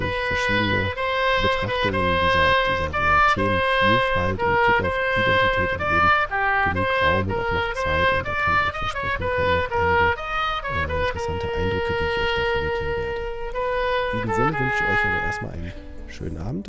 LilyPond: \new Staff \with { instrumentName = "oboe" } { \time 4/4 \tempo 4 = 124 b'2 c''4. b'8 | c''2 d''4 c''4~ | c''4 ais'4 c''2 | d''4 g'4 c''4 ais'4 |
c''4 d''4 dis''8 cis''8 b'4 | ais'4 dis''4 cis''8 b'8 ais'4~ | ais'1 | b'4. a'8 gis'2 | }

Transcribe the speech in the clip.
durch verschiedene Betrachtungen dieser, dieser, dieser Themenvielfalt in Bezug auf Identität und Leben genug Raum und auch noch Zeit. Und da kann ich euch versprechen, kommen noch einige äh, interessante Eindrücke, die ich euch da vermitteln werde. In diesem Sinne wünsche ich euch aber erstmal einen schönen Abend